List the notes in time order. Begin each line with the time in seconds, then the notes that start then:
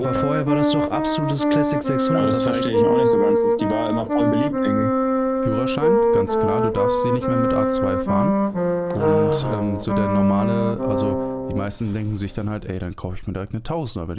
0.00 C4
0.45 D4
0.91 D#4
1.38 D4
1.82 C4
2.72 A#3
3.58 D#4
4.07 D4
4.51 C4
5.79 A#3
6.26 A3
6.73 B3
7.20 C4
8.05 G3
8.54 F3
8.98 D#3
9.39 G#2
9.87 G3
10.75 C3